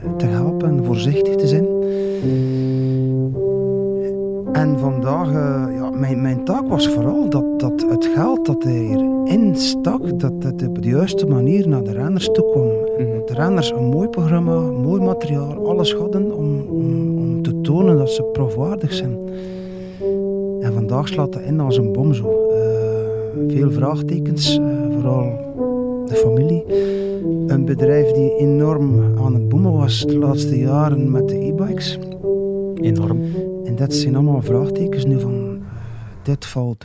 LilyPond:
\new Staff \with { instrumentName = "tuba" } { \time 4/4 \tempo 4 = 54 f4 g4 c4 g4 | c'2 d'4 e'4 | c'4 f4 g4 a4 | ais4 b8 ais8 gis4 e4 |
a4 fis4 g4 fis8 g8 | a4 d4 d'8 cis'8 b8 a8 | g8 e8 a4 a,4 d4 | g8 fis8 g8 e8 fis8 d8 g4 | }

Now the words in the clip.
te helpen en voorzichtig te zijn. En vandaag, uh, ja, mijn, mijn taak was vooral dat, dat het geld dat hij instak, dat het op de juiste manier naar de renners toe kwam. En Mhm. dat de renners een mooi programma, mooi materiaal, alles hadden om, om, om te tonen dat ze profwaardig zijn. En vandaag slaat dat in als een bom zo. Eh, veel vraagtekens, eh, vooral de familie. Een bedrijf die enorm aan het boomen was de laatste jaren met de e-bikes. Enorm. En dat zijn allemaal vraagtekens nu van, eh, dit valt